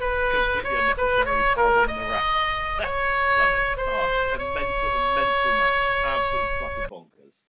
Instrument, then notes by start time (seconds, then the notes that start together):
oboe
0.00 B4
0.63 C#5
0.97 B4
1.25 C#5
1.56 A#4
1.87 D#5
2.83 C#5
3.77 C5
4.38 C#5